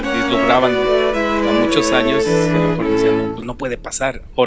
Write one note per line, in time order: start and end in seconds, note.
0.00 0.59 A#3
0.00 0.56 C#4
0.00 0.58 C#5
0.00 0.31 F#5
0.32 0.60 E5
0.57 0.87 B3
0.57 1.13 F#4
0.57 1.97 B4
0.57 1.13 D5
0.87 1.14 A3
1.13 1.69 G#3
1.13 2.24 E4
1.13 1.41 E5
1.42 1.68 D5
1.68 2.25 A3
1.68 2.23 C#5
1.97 2.51 A4
2.24 2.81 E3
2.24 2.79 D4
2.24 2.80 B4
2.51 2.78 G#4
2.78 3.37 A2
2.78 3.34 C#4
2.78 3.34 E4
2.78 3.38 A4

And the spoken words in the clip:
vislumbraban a muchos años y a lo mejor decían, no, pues no puede pasar o